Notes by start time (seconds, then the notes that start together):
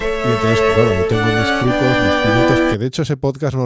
0.00 A3 A4 C#5 E5
1.11 D4 D5 F#5
1.37 C#4
1.66 B3 D4 G5
2.24 E4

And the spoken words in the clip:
entonces, pues claro, yo tengo mis trucos, mis pinitos, que de hecho ese podcast no